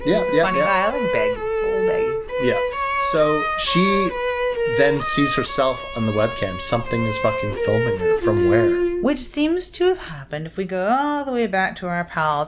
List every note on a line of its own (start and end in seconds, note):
0.00 0.45 B4
0.45 0.90 C#5
0.90 1.35 B4
1.35 2.27 A4
2.28 2.72 B4
2.72 3.18 C#5
3.19 3.65 D#5
3.65 4.09 C#5
4.09 4.55 B4
4.55 4.99 A#4
4.99 5.45 D#5
5.48 6.85 C#5
6.85 7.54 C5
7.56 8.00 A#4
8.00 8.21 A4
8.21 9.12 F4